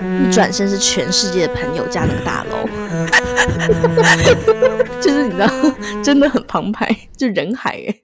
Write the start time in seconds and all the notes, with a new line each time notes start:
0.00 F#3
0.44 B3
2.44 A3
2.69 G#3
2.90 E3
3.09 B3
3.52 E3
4.42 A3
4.87 B3
5.31 C4
5.77 G#3